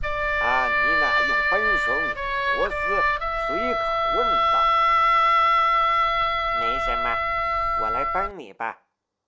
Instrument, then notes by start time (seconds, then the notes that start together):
oboe
0.03 D5
2.15 C#5
2.69 D5
3.19 E5